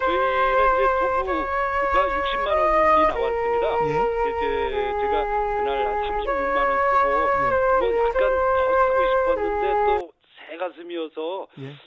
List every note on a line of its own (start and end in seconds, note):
0.00 1.24 C5
1.26 2.48 C#5
2.48 3.11 D#5
3.14 4.70 A#4
4.71 6.26 G#4
6.26 7.51 C#5
7.51 7.81 C5
7.81 8.12 A#4
8.13 9.36 C5
9.36 9.98 G#4